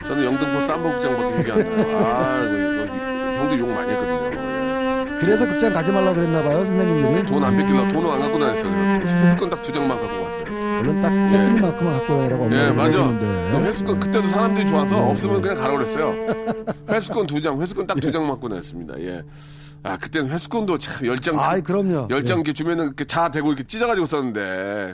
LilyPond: \new Staff \with { instrumentName = "cello" } { \time 4/4 \tempo 4 = 83 d'8 cis'8 b4 a4 d'4 | c'4 b4 c'4 d'4 | c'8 ais8 a4 g4 a4 | g8 f8 ais4. gis8 g4 |
ais4 dis4 ais4 g4~ | g4 a2 d4~ | d1~ | d1 | }